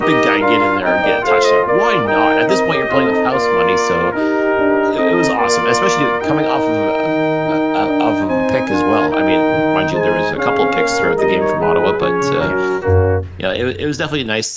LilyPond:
<<
  \new Staff \with { instrumentName = "trumpet" } { \time 4/4 \tempo 4 = 145 dis''4 f''4 g''4 f''8 dis''8 | d''4 g''4 dis''2 | d''2 ais'2 | dis''4 d''2 g''4~ |
g''1 | gis''2 g''2 | gis''4 f''2 dis''8 cis''8 | b'4 cis''4 ais'4 fis'4 | }
  \new Staff \with { instrumentName = "horn" } { \time 4/4 ais'2 dis''8 d''8 c''4 | ais'2. a'4 | ais'2 g'2 | a'4 ais'2.~ |
ais'1 | c''4 ais'2. | c''4 gis'4 ais'2 | gis'2 fis'4 cis'4 | }
  \new Staff \with { instrumentName = "trombone" } { \time 4/4 g'4 f'4 dis'4 f'4~ | f'4 dis'4. g'8 f'8 dis'8 | f'2 dis'2~ | dis'4 f'2 dis'4~ |
dis'1~ | dis'4 f'4 dis'2~ | dis'4 cis'2 dis'4~ | dis'4 cis'2 ais4 | }
  \new Staff \with { instrumentName = "tuba" } { \time 4/4 dis'4 d'4 c'8 ais8 a4 | ais4 dis'4 c'8 cis'8 c'4 | ais2 dis'4 d'4 | c'4 ais2 dis'4~ |
dis'4 dis4 dis'4 d'4 | c'4 d'4 dis'4 dis4 | gis4 cis'8 c'8 ais8 gis8 g4 | gis8 fis8 f8 cis8 fis4 fis,4 | }
>>